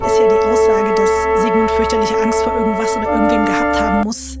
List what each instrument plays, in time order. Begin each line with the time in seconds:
0.00 tuba A3, saxophone A4, horn C#5, flute E5
3.04 tuba D4, horn D5, flute F5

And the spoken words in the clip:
ist ja die Aussage, dass Sigmund fürchterliche Angst vor irgendwas oder irgendwem gehabt haben muss,